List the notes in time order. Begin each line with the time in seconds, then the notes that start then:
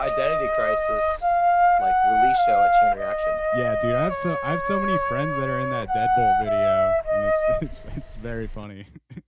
0.00 D#5
1.20 F5
1.79 F#5
2.36 F5
2.95 D#5
4.09 C#5
5.86 F#5
6.44 E5
7.04 D#5